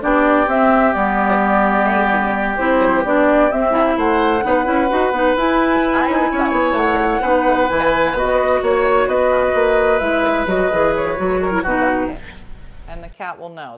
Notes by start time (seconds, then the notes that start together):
0.00 B3 D4 G4 D5
0.47 C4 E5
0.93 G3 B3 D5
2.56 C4 E4 C5
3.04 B3 D4 D5
3.51 C4 E5
3.70 E4
3.97 A3 C5 F#5
4.43 B3 D#4 B4
4.64 C#4 E4
4.89 D#4 F#4
5.11 B3 D#4
5.36 E4 G#5
6.09 D#4
6.31 C#4 C#5
6.51 B3
6.73 A3 F#5
7.21 B3 D#4 B4
7.68 E3 E4 G#5
8.13 B3 F#4 D#5
8.62 A#3 C#5
9.06 B3 B4 D#5
9.54 A#3
9.99 G#3 E4 E5
10.46 F#3 F#4 D#5
10.72 E3 G#4
10.96 C#5
11.16 F#3 F#4
11.41 A#4
11.50 E4
11.62 B2 D#4 F#4 B4